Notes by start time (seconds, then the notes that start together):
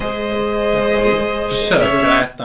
0.00 G#3 G#4 C5 D#5
1.79 C#4 C#5 E5